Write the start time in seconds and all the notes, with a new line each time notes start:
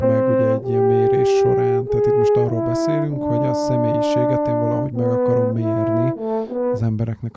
0.00 C4
0.62 G4
1.86 G#4
2.47 E4
3.10 D4
4.93 B3
5.54 E4
6.15 A3
6.49 B3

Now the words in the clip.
meg ugye egy ilyen mérés során. Tehát itt most arról beszélünk, hogy a személyiséget én valahogy meg akarom mérni, az embereknek